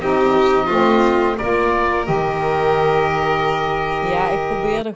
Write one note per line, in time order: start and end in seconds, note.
0.00 0.69 C4
0.00 0.68 D#4
0.00 0.66 G4
0.00 1.37 D#5
0.66 1.38 A3
0.66 1.37 C4
0.66 1.35 F4
1.37 2.08 A#3
1.37 2.04 F4
1.37 4.82 A#4
1.37 2.06 D5
2.04 4.82 D#3
2.04 4.80 G4
2.04 4.82 D#5